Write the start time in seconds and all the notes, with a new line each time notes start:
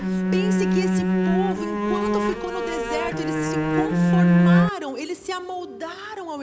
0.00 F#3
1.55 G#3
2.33 A#3
3.11 D#3
3.90 F3